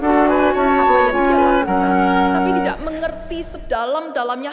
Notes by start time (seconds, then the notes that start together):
0.00 D4 F#4 A4 F#5
0.27 B4 G#5
0.53 C#4 C#5 A5
0.86 B3
1.09 C#4 F4 G#5
1.37 B4
1.62 F#3 C#4 A#4 F#5